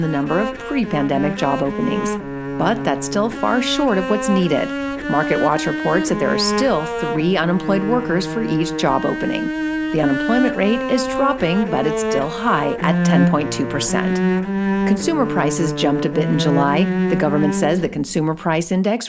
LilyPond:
\new Staff \with { instrumentName = "cello" } { \time 4/4 \tempo 4 = 108 cis'8 c'8 ais8 gis8 g8 c'8 gis4 | cis2 cis'4 c'4 | cis'4 d'4 dis'4 gis4 | ais4 dis2. |
dis'2 d'4 c'4~ | c'8 ais8 a4 ais4 f4 | ais,4 fis4 g4 d4~ | d4 e4 fis4 g4 | }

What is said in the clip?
the number of pre pandemic job openings. But that's still far short of what's needed. MarketWatch reports that there are still three unemployed workers for each job opening. The unemployment rate is dropping, but it's still high at 10.2%. Consumer prices jumped a bit in July. The government says the consumer price index